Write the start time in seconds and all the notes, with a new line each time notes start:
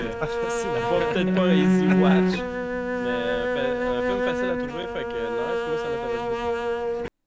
0.00 A#3
1.15 F#3
2.35 B3
4.68 A#3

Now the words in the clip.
peut-être pas facile à. Pas- Peut-être pas un Easy Watch, mais un, fa- un film facile à trouver, fait que nice. Moi, ça m'intéresse beaucoup.